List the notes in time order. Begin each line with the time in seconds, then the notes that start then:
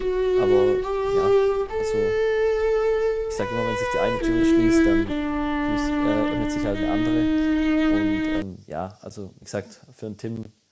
0.00 F#4
0.82 G4
1.69 A4
3.38 B4
4.21 E4
5.07 D4
6.74 D#4